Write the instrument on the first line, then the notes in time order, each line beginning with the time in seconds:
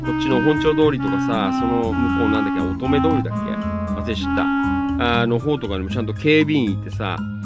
clarinet
0.00 D#4
0.94 C#4
1.38 C4
1.88 C#4
2.78 C4
3.25 G#3
4.19 C#4